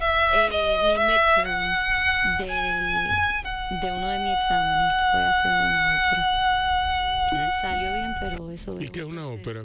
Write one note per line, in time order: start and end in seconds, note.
0.00 0.49 E5
0.51 0.97 D#5
0.97 1.45 E5
1.45 2.43 F#5
2.48 3.44 G#5
3.44 8.36 F#5